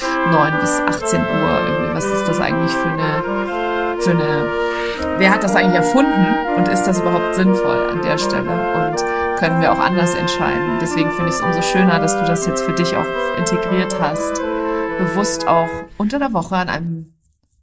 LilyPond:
<<
  \new Staff \with { instrumentName = "flute" } { \time 4/4 \tempo 4 = 121 c''4 d''4 e''4 d''4~ | d''4 c''2 f''4 | d''2 dis''4 f''4 | g''4 f''4 dis''4 d''4 |
c''4 f''4 g''2 | a''2. g''4 | f''4 e''2. | d''4 c''4 b'2 | }
  \new Staff \with { instrumentName = "oboe" } { \time 4/4 g'2 c''2 | b'4 g'4 a'8 ais'8 c''4 | ais'2~ ais'8 a'8 ais'4~ | ais'2 c''4 ais'4 |
a'8 ais'8 c''4 d''4 c''4~ | c''2 d''2 | b'4 c''2.~ | c''8 b'4 a'4. gis'4 | }
  \new Staff \with { instrumentName = "clarinet" } { \time 4/4 e'4 d'4 a'2 | g'8 f'8 e'4 f'2~ | f'2 dis'4 d'4 | dis'4 f'2.~ |
f'2. e'4 | f'2. g'4~ | g'2. a'4~ | a'8 e'2.~ e'8 | }
  \new Staff \with { instrumentName = "bassoon" } { \time 4/4 c'4 b4 a8 g8 f4 | g4 c4 f8 g8 a4 | ais2 c'4 ais4 | dis'4 d'4 a4 ais4 |
f8 g8 a4 ais4 c'4 | f4 f'8 e'8 d'8 c'8 b4 | g4 c'4. b8 a8 g8 | fis8 gis8 a4 e2 | }
>>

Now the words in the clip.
9 bis 18 Uhr irgendwie? Was ist das eigentlich für eine, für eine, wer hat das eigentlich erfunden und ist das überhaupt sinnvoll an der Stelle und können wir auch anders entscheiden? Und deswegen finde ich es umso schöner, dass du das jetzt für dich auch integriert hast, bewusst auch unter der Woche an einem